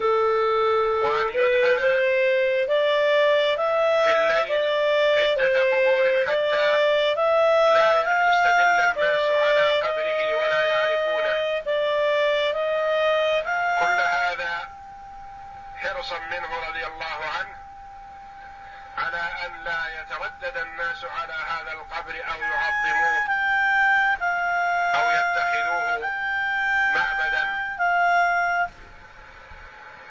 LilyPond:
\new Staff \with { instrumentName = "clarinet" } { \time 4/4 \tempo 4 = 67 a'4. b'8 c''4 d''4 | e''4 d''4 c''4 d''4 | e''4 f''4 d''4 dis''4~ | dis''4 d''4 dis''4 f''4 |
g''1~ | g''1~ | g''4 gis''4 g''4 f''4~ | f''4 g''2 f''4 | }